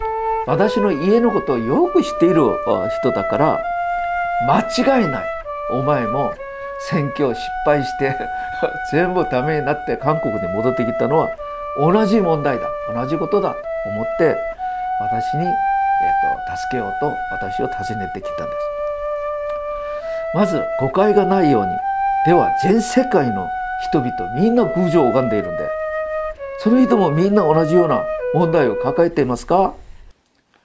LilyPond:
\new Staff \with { instrumentName = "flute" } { \time 4/4 \tempo 4 = 66 a'8 b'8 cis''4 d''4 e''4 | f''4 e''4 d''4 cis''4 | fis''2. e''4~ | e''8 d''2~ d''8 e''4 |
fis''4 g''4 fis''2 | d''2 e''4 fis''4 | g''4 fis''2 e''4 | dis''4 cis''4 dis''4 b'4 | }